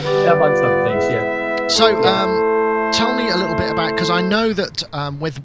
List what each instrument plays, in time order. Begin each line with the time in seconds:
0.00 tuba G3, trombone B3, horn G4, trumpet D5
0.47 horn F4
0.89 tuba G#3, horn E4, trumpet E5
1.74 tuba A3, trombone A3, trumpet C5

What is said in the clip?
Amongst other things, yeah. So, yeah. Um, tell me a little bit about because I know that um, with